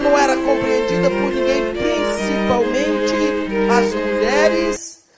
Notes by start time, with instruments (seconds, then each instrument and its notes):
0.00 cello C4, viola E4, violin G4 C5
0.44 cello A3, violin A4
0.87 cello F3, viola F4
1.08 cello G3, violin A#4
1.30 cello A3, violin C5
1.75 cello A#3, violin A#4 D5
1.96 cello G#3
2.16 cello G3, viola D#4, violin D#5
2.58 cello G#3, violin G#4 C5
3.47 cello G3, violin A#4
3.89 cello G#3, violin G#4 C5